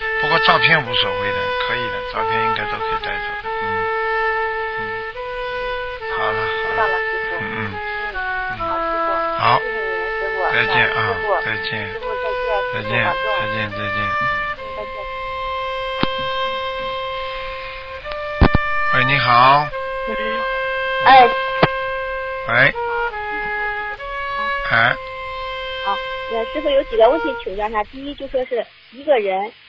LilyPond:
\new Staff \with { instrumentName = "oboe" } { \time 4/4 \tempo 4 = 70 a'4 b'4. a'8 gis'16 a'16 gis'8 | a'2 b'4 a'4~ | a'4 gis'8 fis'8 e'4 a'4~ | a'2 b'4 c''4 |
d''4 c''2.~ | c''4 d''2 c''4~ | c''2~ c''8 ais'8 gis'4 | cis''4 c''2~ c''8 ais'8 | }